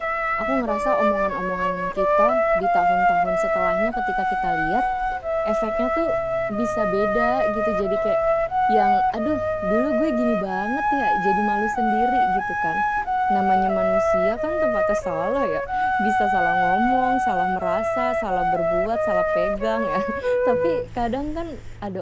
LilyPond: \new Staff \with { instrumentName = "flute" } { \time 4/4 \tempo 4 = 92 e''4 d''4 cis''4 d''8 e''8 | f''4 e''4 fis''2 | e''2 dis''2 | e''4 fis''4 dis''2 |
gis''2 fis''4 gis''4 | fis''4 e''4 dis''4 cis''4 | fis''2. e''4 | fis''8 e''8 dis''4 cis''4 b'4 | }